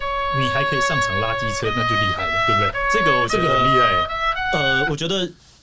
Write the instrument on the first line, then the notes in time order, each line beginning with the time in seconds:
oboe
0.00 C#5
1.63 D#5
2.17 E5
2.73 C#5
3.29 D#5
4.08 E5
4.35 F#5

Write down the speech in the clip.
你还可以上场拉机车，那就厉害了，对不对？这个我觉得这个很厉害、欸。呃，我觉得。